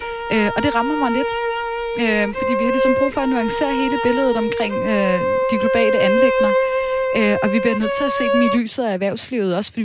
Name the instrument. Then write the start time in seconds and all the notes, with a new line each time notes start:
violin
0.00 A#4
2.33 C5
3.14 A#4
4.69 C5
7.81 C#5